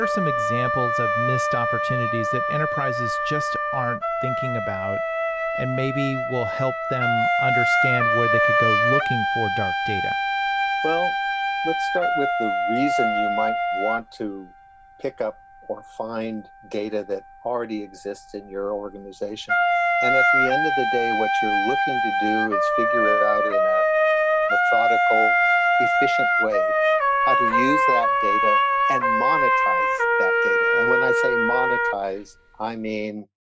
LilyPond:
\new Staff \with { instrumentName = "trumpet" } { \time 4/4 \tempo 4 = 60 d''1 | e''2. f''4 | d''4 g''2. | f''2 g''2~ |
g''2.~ g''8 f''8~ | f''8 g''2 d''4 dis''8~ | dis''8 f''2 dis''8 cis''8 c''8 | cis''4 c''4 ais'2 | }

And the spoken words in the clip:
are some examples of missed opportunities that enterprises just aren't thinking about and maybe will help them understand where they could go looking for dark data? Well, let's start with the reason you might want to pick up or find data that already exists in your organization. And at the end of the day, what you're looking to do is figure out in a methodical, efficient way how to use that data and monetize that data. And when I say monetize, I mean